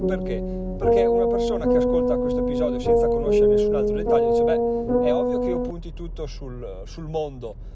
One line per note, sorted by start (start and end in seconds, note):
0.00 0.81 F#3
0.83 1.63 A#3
1.63 2.85 B3
2.85 3.24 A#3
3.24 4.05 G#3
4.06 4.87 A#3
4.88 5.69 B3